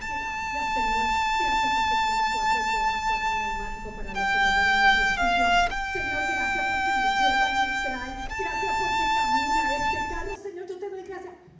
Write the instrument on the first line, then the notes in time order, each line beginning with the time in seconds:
violin
0.00 A5
4.14 G5
5.17 F5
5.70 G5
8.29 A5